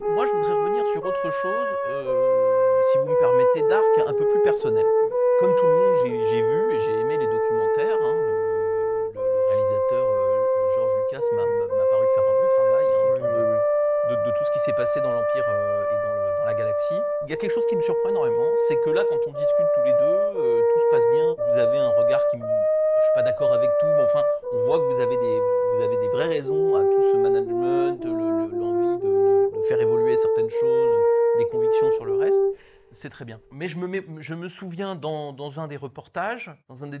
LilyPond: \new Staff \with { instrumentName = "horn" } { \time 4/4 \tempo 4 = 59 gis'4 cis''4 c''4 b'8 a'8 | gis'8 a'8 b'4 a'2~ | a'4 c''2 ais'8 c''8~ | c''4 d''2.~ |
d''4 ais'2 d''4 | ais'4 d''4 dis''4 d''4 | b'2 g'4 f'8 e'8 | f'8 g'8 a'4 ais'4 a'8 g'8 | }